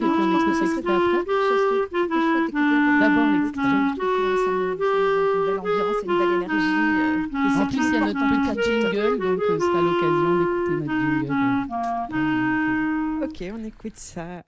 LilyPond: \new Staff \with { instrumentName = "clarinet" } { \time 4/4 \tempo 4 = 144 e'2 f'4 g'4~ | g'8 f'8 e'4 d'2~ | d'8 cis'4 fis'2 g'8~ | g'4. gis'4 f'4 dis'8~ |
dis'4. cis'4 dis'4 cis'8~ | cis'8 ais'4 gis'8 fis'8 gis'8 f'4~ | f'2 dis'4 cis'4 | ais4 dis'2. | }